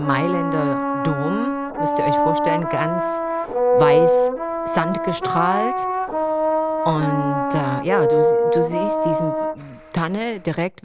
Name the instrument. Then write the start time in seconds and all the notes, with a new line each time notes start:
trombone
0.00 C#4
1.75 D4
2.61 E4
3.51 B3
4.36 E4
5.21 F#4
6.11 D#4
6.98 C#4
7.85 A#3
8.70 D#4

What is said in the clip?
Mailänder Dom, müsst ihr euch vorstellen, ganz weiß Sand gestrahlt. Und äh, ja, du, du siehst diesen Tanne direkt,